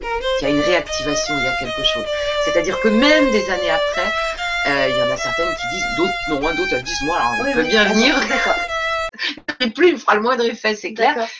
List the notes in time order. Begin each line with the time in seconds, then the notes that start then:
0.02 A#4
0.21 C5
0.42 D5
0.86 D#5
1.25 F5
1.64 D#5
2.05 D5
2.69 C5
3.54 D5
3.93 E5
4.37 F5
4.75 D5
5.17 E5
5.57 F5
6.41 G5
6.85 G#5
7.64 G5
8.28 F5
8.68 E5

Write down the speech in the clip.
qu'il y a une réactivation, il y a quelque chose. C'est-à-dire que même des années après, euh, il y en a certaines qui disent, d'autres non, hein, d'autres elles disent, moi, alors, ça Oui, peut oui, bien venir, D'accord. et plus il me fera le moindre effet, c'est clair.